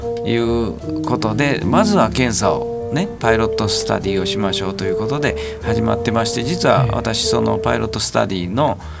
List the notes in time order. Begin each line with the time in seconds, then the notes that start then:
0.00 A#3
0.83 D#3
1.60 F3
2.40 A#3
3.22 A3
4.04 G3
4.81 A3
5.64 A#3
7.23 A3